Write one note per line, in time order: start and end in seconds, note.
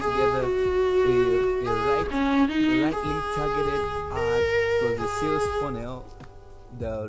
0.00 0.41 G#4
0.41 1.65 F#4
1.65 2.07 G#4
2.10 2.48 C#4
2.48 2.90 D#4
2.92 4.16 G#4
4.16 4.98 A#4
4.98 5.81 G#4